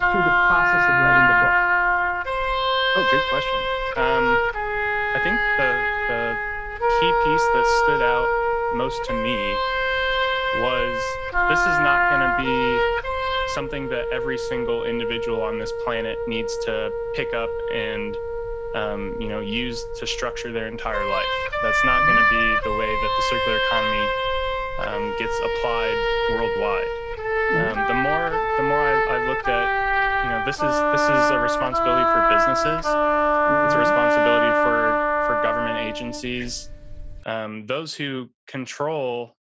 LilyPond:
\new Staff \with { instrumentName = "oboe" } { \time 4/4 \tempo 4 = 53 f'2 c''4. ais'8 | gis'2 ais'2 | c''2 f'4 ais'8 c''8 | ais'1~ |
ais'2~ ais'8 c''8 d''4 | c''2 ais'2 | a'8 g'8 a'4 g'4 d'4 | e'4 d'2. | }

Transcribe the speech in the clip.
through the process of writing the book? Oh, good question. Um, I think the the key piece that stood out most to me was this is not going to be something that every single individual on this planet needs to pick up and um, you know use to structure their entire life that's not mm-hmm. going to be the way that the circular economy um, gets applied worldwide mm-hmm. um, the more the more I, I, looked at you know this is this is a responsibility for businesses mm-hmm. it's a mm-hmm. responsibility for for government agencies um, those who control